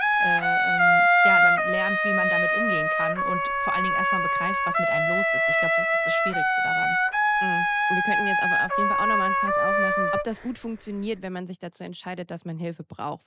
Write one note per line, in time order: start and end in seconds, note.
0.00 0.39 G#5
0.41 0.79 F#5
0.79 1.57 F5
1.57 3.15 D#5
3.16 4.74 C#5
4.74 6.32 E5
6.32 7.11 F#5
7.12 8.69 G#5
8.69 9.47 C#5
9.47 10.26 D5